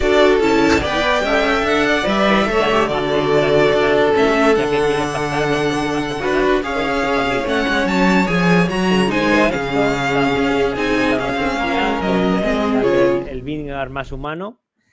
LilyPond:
<<
  \new Staff \with { instrumentName = "violin" } { \time 4/4 \tempo 4 = 145 d''4 a''4 g''2 | fis''4 e''2 d''4~ | d''2 e''4 fis''4~ | fis''1 |
f''2 fis''4 a''4 | gis''4 ais''4 gis''4 f''4~ | f''2 gis''4 f''4~ | f''4 dis''2 cis''4 | }
  \new Staff \with { instrumentName = "violin" } { \time 4/4 a'2 d''4 e''4~ | e''8 d''4. cis''4 a'4~ | a'1~ | a'2. b'4 |
cis''1~ | cis''2 c''4 gis'4~ | gis'1 | ais'2 gis'2 | }
  \new Staff \with { instrumentName = "viola" } { \time 4/4 fis'4 e'4 b'4 a'4~ | a'4 b'4 a'8 g'8 fis'4~ | fis'2 cis'4 d'4~ | d'2. fis'4 |
gis'2 cis'2 | gis'4 fis'4 dis'4 cis'4~ | cis'2 dis'4 cis'4~ | cis'2 c'4 f'4 | }
  \new Staff \with { instrumentName = "cello" } { \time 4/4 d'4 cis'4 b4 cis'4 | d'4 g4 a4 d4~ | d4 d'4 a4 d4~ | d2. d'4 |
cis'2 a8 gis8 fis4 | f4 fis4 gis4 cis4~ | cis4 cis'4 c'4 cis'8 c'8 | ais8 gis8 fis4 gis4 cis4 | }
>>